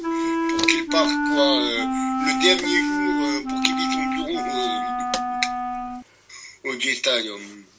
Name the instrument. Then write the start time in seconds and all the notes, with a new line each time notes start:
clarinet
0.00 E4
0.85 D4
1.75 C4
2.60 D4
3.42 C4
4.32 B3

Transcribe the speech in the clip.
pour qu'il parte, quoi, euh, le dernier jour, pour qu'il vive son bureau au G-Stadium.